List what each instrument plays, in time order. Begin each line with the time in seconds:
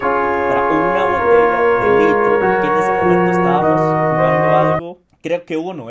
0.00 tuba C#4, trombone F4, horn G#4, trumpet C#5
1.18 tuba A#3, horn A#4
1.80 tuba G#3
2.40 tuba F#3, trombone F#4
3.02 tuba F3
3.58 tuba D#3, trumpet D#5
4.16 horn C5